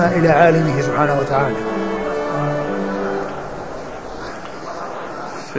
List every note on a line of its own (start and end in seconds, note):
0.00 0.64 B2
0.00 1.32 D4
0.00 0.99 F#4
0.00 1.31 B4
0.64 1.30 B3
0.99 1.31 G#4
1.31 1.65 A3
1.31 1.98 E4
1.31 2.95 A4
1.31 1.97 C#5
1.66 1.99 G3
1.99 2.31 F#3
1.99 3.33 D4
1.99 2.64 D5
2.31 2.64 D3
2.64 3.30 G3
2.64 3.30 B4
2.96 3.29 G4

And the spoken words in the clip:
إلى عالمه سبحانه وتعالى. في